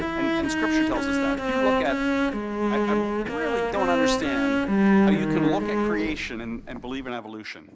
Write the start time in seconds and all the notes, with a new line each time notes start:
0.00 E4
0.44 D#4
0.96 C#4
1.38 C4
1.86 C#4
2.32 G#3
3.27 A#3
3.75 C4
4.23 C#4
4.67 G3
5.15 D#3
5.58 G#3